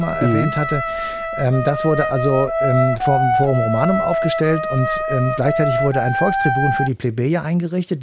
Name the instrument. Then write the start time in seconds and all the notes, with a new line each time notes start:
flute
0.00 E5
1.49 D#5
2.46 E5
2.97 F#5
3.46 E5
4.42 D#5
5.40 E5
5.91 G5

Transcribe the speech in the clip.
mal mhm. erwähnt hatte. Ähm, das wurde also ähm, vom Forum Romanum aufgestellt und ähm, gleichzeitig wurde ein Volkstribun für die Plebejer eingerichtet.